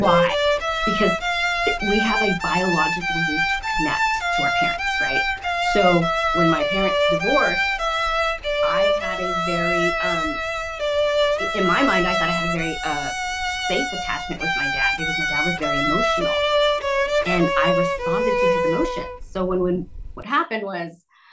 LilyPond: \new Staff \with { instrumentName = "violin" } { \time 4/4 \tempo 4 = 100 c''8 d''8 e''4 f''4 g''4 | a''4 g''4 a''4 f''4 | g''4 f''4 e''4 d''4 | g''4 e''4 d''4 e''4~ |
e''2 d''4 e''4~ | e''4 fis''2. | g''4 fis''4 e''4 d''4 | cis''8 d''16 e''16 cis''4 b'2 | }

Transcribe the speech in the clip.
Why? Because we have a biological need to connect to our parents, right? So when my parents divorced, I had a very um in my mind, I thought I had a very uh safe attachment with my dad because my dad was very emotional. And I responded to his emotions. So when when what happened was